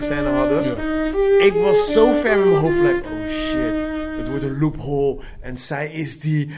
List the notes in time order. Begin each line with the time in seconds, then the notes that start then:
0.00 D4
0.76 D#4
1.13 G4
1.50 G#4
1.87 D4
2.26 G4
2.64 F4
3.04 D#4